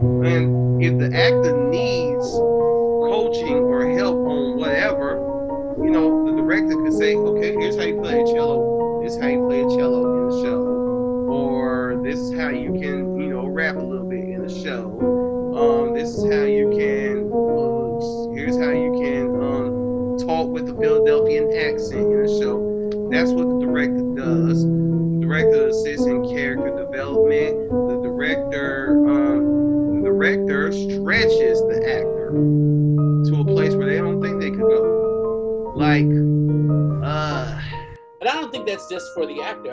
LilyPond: \new Staff \with { instrumentName = "tuba" } { \time 4/4 \tempo 4 = 52 b,4 b4 ais4 b4 | cis'4 dis'4 gis4 ais4 | b2. fis4~ | fis4 b8 ais8 gis4 ais4 |
b2 a4 gis4 | b4 e4 a8 b8 cis'8 a8 | b8 cis'8 d'4 g4 a4 | d4 g4 a4 d4 | }